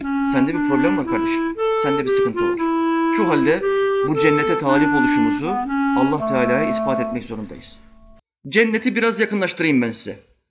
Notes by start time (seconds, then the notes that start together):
0.00 C#4
0.50 D4
1.03 E4
1.55 A4
2.04 G4
2.33 F4
2.55 E4
3.59 G4
4.12 A4
4.64 D4
5.42 B3
5.65 C#4
6.16 A3